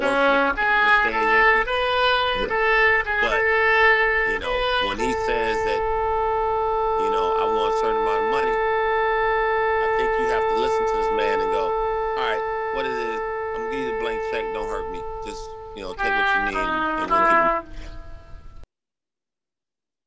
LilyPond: \new Staff \with { instrumentName = "oboe" } { \time 4/4 \tempo 4 = 109 cis'4 gis'4 a'4 b'4~ | b'8 a'4 gis'8 a'2 | b'4 a'2.~ | a'1~ |
a'1~ | a'1~ | a'1~ | a'4 g'4 dis'4 e'4 | }